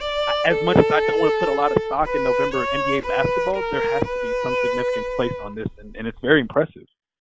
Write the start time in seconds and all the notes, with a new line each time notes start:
0.00 D5
0.48 A4
2.05 B4
2.51 C#5
3.03 B4
3.54 A#4
4.03 B4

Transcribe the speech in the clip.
as much as I don't want to put a lot of stock in November NBA basketball, there has to be some significance placed on this, and, and it's very impressive.